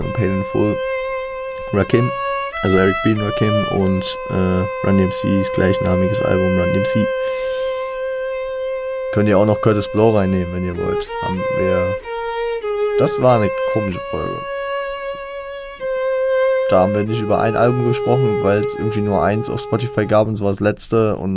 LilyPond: \new Staff \with { instrumentName = "violin" } { \time 4/4 \tempo 4 = 95 c''2. cis''4 | e''4 d''4 c''2~ | c''1~ | c''1~ |
c''4 gis'8 ais'8 c''4 ais'4 | gis'4 c''4 cis''2~ | cis''4 c''2 gis'4~ | gis'1 | }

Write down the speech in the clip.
und Paid in Full. Rakim, also Eric B. Rakim und äh, Run DMC's gleichnamiges Album Run DMC. Könnt ihr auch noch Curtis Blow reinnehmen, wenn ihr wollt. Haben wir das war eine komische Folge. Da haben wir nicht über ein Album gesprochen, weil es irgendwie nur eins auf Spotify gab und es war das letzte und